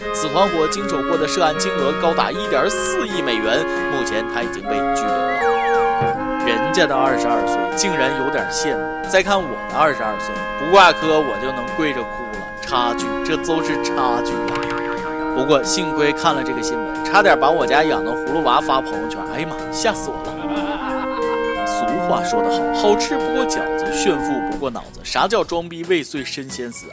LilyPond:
<<
  \new Staff \with { instrumentName = "flute" } { \time 4/4 \tempo 4 = 78 dis''4 cis''8 dis''2~ dis''8 | cis''2 f''4 g''4 | gis''4 f''4 g''2 | gis''1~ |
gis''2.~ gis''8 g''8~ | g''1~ | g''1 | f''2 g''2 | }
  \new Staff \with { instrumentName = "oboe" } { \time 4/4 c''4 cis''2 c''4 | gis'2 cis''2 | c''4 ais'2. | c''1~ |
c''8 cis''4 ais'2~ ais'8~ | ais'1~ | ais'2. c''4~ | c''4 ais'2. | }
  \new Staff \with { instrumentName = "clarinet" } { \time 4/4 gis'2 ais'4 gis'8 fis'8 | f'2 gis'4 ais'4 | dis'4 f'4 dis'2~ | dis'1~ |
dis'8 f'2. dis'8~ | dis'1~ | dis'1~ | dis'4 d'4 dis'4 d'4 | }
  \new Staff \with { instrumentName = "bassoon" } { \time 4/4 gis4 cis'4 fis4 gis4 | cis2 cis'8 c'8 ais4 | c'4 d'4 dis'4 dis4 | gis1~ |
gis8 cis'4 d'2 dis'8~ | dis'4. dis2~ dis8~ | dis4 dis'4. d'8 c'8 ais8 | gis8 f8 ais4 dis2 | }
>>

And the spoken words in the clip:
此团伙经手过的涉案金额高达一点四亿美元，目前她已经被拘留了。人家的二十二岁，竟然有点羡慕。再看我的二十二岁，不挂科我就能跪着哭了，差距，这都是差距呀。不过幸亏看了这个新闻，差点把我家养的葫芦娃发朋友圈，哎呀妈，吓死我了。俗话说得好，好吃不过饺子，炫富不过脑子。啥叫装逼未遂身先死？